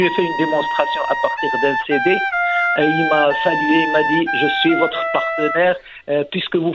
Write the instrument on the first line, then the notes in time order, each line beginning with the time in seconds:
trumpet
0.00 A#5
1.37 A5
1.90 G5
2.31 F5
2.79 G5
3.29 A5
4.25 G5
4.68 F5
4.92 E5